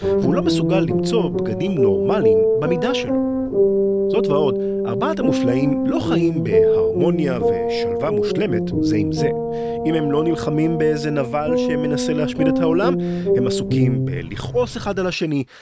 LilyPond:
\new Staff \with { instrumentName = "tuba" } { \time 4/4 \tempo 4 = 136 g8 f8 e4 f4 fis4 | g4 a4 b4 c'4 | g2.~ g8. c'16~ | c'4.~ c'16 e4 a4 f16~ |
f8. ais4. gis8 fis8 f8 dis16~ | dis8. ais2.~ ais16~ | ais2 b2 | c'4 f4 g4 c4 | }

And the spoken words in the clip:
והוא לא מסוגל למצוא בגדים נורמליים במידה שלו. זאת ועוד, ארבעת המופלאים לא חיים בהרמוניה ושלווה מושלמת זה עם זה. אם הם לא נלחמים באיזה נבל שמנסה להשמיד את העולם, הם עסוקים בלכעוס אחד על השני,